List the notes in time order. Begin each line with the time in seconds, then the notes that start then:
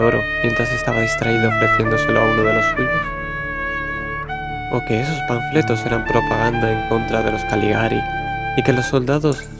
0.00 D#5
0.90 E5
1.22 F#5
1.50 E5
1.84 D5
2.44 E5
2.75 D5
3.03 C#5
4.28 F#5
6.05 A5
6.52 G5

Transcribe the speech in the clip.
oro mientras estaba distraído ofreciéndoselo a uno de los suyos? ¿O que esos panfletos eran propaganda en contra de los Caligari y que los soldados,